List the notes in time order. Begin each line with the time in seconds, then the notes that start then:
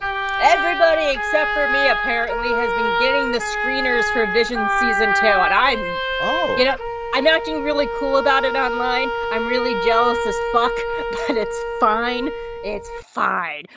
0.01 G4
1.14 G#4
2.28 A#4
3.39 G#4
4.53 G4
5.63 C5
6.78 A#4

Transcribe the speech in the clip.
everybody except for me apparently has been getting the screeners for Vision season two, and I'm Oh. you know, I'm acting really cool about it online. I'm really jealous as fuck, but it's fine. It's fine.